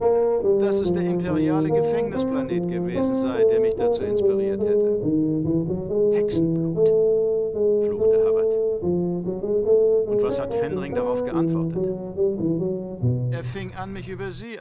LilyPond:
\new Staff \with { instrumentName = "tuba" } { \time 4/4 \tempo 4 = 143 ais4 g4 f4 dis4 | ais4 c'4 f4 c'4 | a4 ais8 gis8 g4 gis4 | dis4 e8 fis8 gis4 e4 |
a2 gis4 a4~ | a4 f4 fis8 gis8 a4 | gis8 cis'8 ais8 fis8 b4 e4 | fis4 g8 e8 fis4 b,4 | }